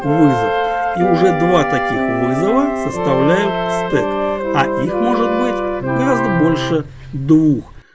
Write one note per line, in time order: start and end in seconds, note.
0.00 0.99 A3
0.00 0.97 A4
0.00 0.97 C5
0.00 1.93 F5
0.97 1.94 B3
0.97 2.91 G4
0.97 2.45 D5
1.93 2.90 C4
1.93 2.90 E5
2.46 4.85 C5
2.91 3.88 F3
2.91 3.90 A4
2.91 3.39 D5
3.41 3.89 E5
3.88 5.80 G3
3.88 4.38 D4
3.88 4.37 D5
4.37 4.87 E4
4.37 4.86 C5
4.85 5.82 F4
4.85 5.82 B4
4.85 5.81 D5
5.80 6.77 C3
5.80 6.79 E4
5.80 6.82 G4
5.80 6.78 C5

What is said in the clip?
вызов. И уже два таких вызова составляют стек а их может быть гораздо больше двух.